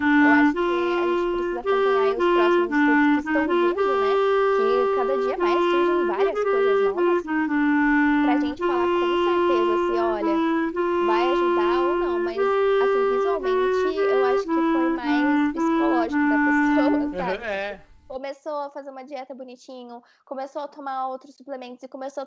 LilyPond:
\new Staff \with { instrumentName = "clarinet" } { \time 4/4 \tempo 4 = 112 d'4 f'2 g'4 | f'4 d'4 dis'8 f'8 g'4~ | g'2 f'4. g'16 gis'16 | g'4 f'8 dis'8 d'2 |
f'2. e'4 | f'2. g'4~ | g'4 fis'4 g'4 e'4 | d'4 e'4 d'2 | }